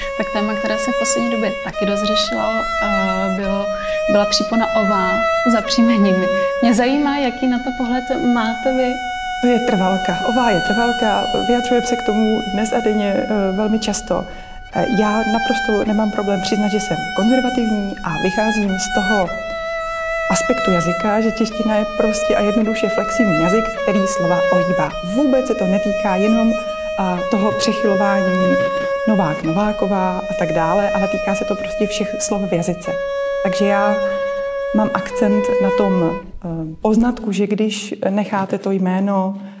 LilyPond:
\new Staff \with { instrumentName = "violin" } { \time 4/4 \tempo 4 = 53 cis''4. dis''8 e''4 dis''4 | e''4 cis''4 fis''2~ | fis''1~ | fis''4 g''4 fis''2 |
gis''8 fis''8 e''2 dis''4 | e''4 cis''4 dis''2 | cis''2 dis''2~ | dis''4 cis''2 b'4 | }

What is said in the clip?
tak téma, které se v poslední době taky dozřešilo, eh, bylo, byla přípona ová za příjmeními. Mě zajímá, jaký na to pohled máte vy. To je trvalka. Ová je trvalka. Vyjadřujeme se k tomu dnes a denně eh, velmi často. Eh, já naprosto nemám problém přiznat, že jsem konzervativní a vycházím z toho, aspektu jazyka, že čeština je prostě a jednoduše flexivní jazyk, který slova ohýbá. Vůbec se to netýká jenom toho přechylování Novák, Nováková a tak dále, ale týká se to prostě všech slov v jazyce. Takže já mám akcent na tom e, poznatku, že když necháte to jméno